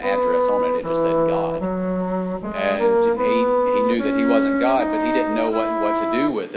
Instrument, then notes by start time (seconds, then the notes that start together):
bassoon
0.00 B3
0.83 E3
1.59 F#3
2.42 G#3
2.78 A#3
3.15 B3
3.97 C#4
4.77 D#4
5.51 E4